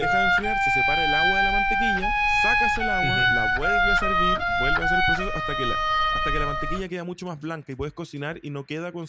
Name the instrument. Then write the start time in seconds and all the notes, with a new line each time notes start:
oboe
0.00 F5
0.43 G5
2.01 G#5
2.79 F#5
3.61 F5
4.01 D#5
4.39 F5
4.80 F#5
5.18 D#5